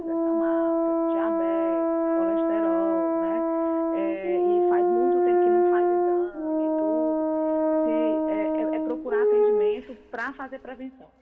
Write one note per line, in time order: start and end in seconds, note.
0.00 4.19 E4
4.23 6.32 F4
6.34 9.08 D#4
9.08 9.77 G#4